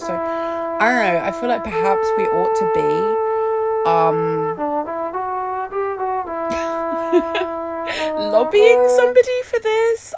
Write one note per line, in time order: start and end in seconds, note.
0.00 1.71 E4
1.71 4.57 A4
4.57 4.85 D4
4.85 5.12 E4
5.12 5.70 F#4
5.71 5.98 G4
5.98 6.26 F#4
6.26 7.96 E4
7.96 8.54 D#4
8.56 9.14 B3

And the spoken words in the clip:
So, I don't know. I feel like perhaps we ought to be, um, lobbying somebody for this.